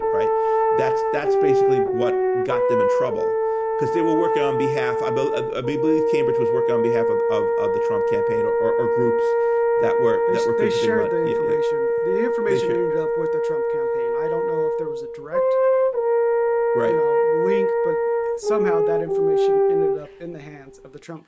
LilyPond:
\new Staff \with { instrumentName = "horn" } { \time 4/4 \tempo 4 = 96 a'2 g'4 fis'4 | b'4 a'2.~ | a'4 ais'2.~ | ais'1~ |
ais'1~ | ais'1~ | ais'8 c''4 ais'2~ ais'8~ | ais'4. gis'4 g'4. | }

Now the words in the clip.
right? That's that's basically what got them in trouble because they were working on behalf. I, be, I believe Cambridge was working on behalf of, of, of the Trump campaign or, or, or groups that were They, that were they shared the yeah, yeah. information. The information ended up with the Trump campaign. I don't know if there was a direct, right? you know, link, but somehow that information ended up in the hands of the Trump